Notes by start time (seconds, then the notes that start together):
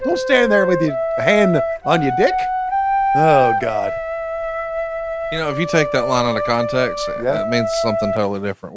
0.00 C5
0.86 E5
1.81 F#5
2.70 G5
3.60 E5
5.43 D5
7.27 E5